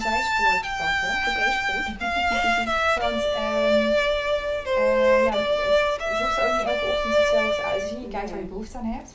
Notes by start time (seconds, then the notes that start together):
0.00 A5
0.62 G5
2.00 F5
2.66 E5
3.01 D5
4.65 C5
5.32 D5
5.99 E5
6.66 D5